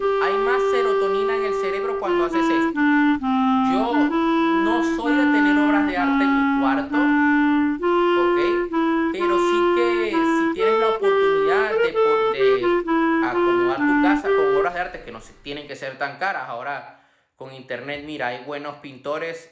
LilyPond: \new Staff \with { instrumentName = "clarinet" } { \time 4/4 \tempo 4 = 131 g'1~ | g'8 f'8 e'4 d'4 c'4~ | c'8 d'8 e'2 d'4~ | d'4 cis'2 d'4~ |
d'4 f'2 e'4 | f'2 e'4 a'4 | g'4. a'16 ais'16 a'4 g'8 f'8 | e'4 f'4 d'4 g'4 | }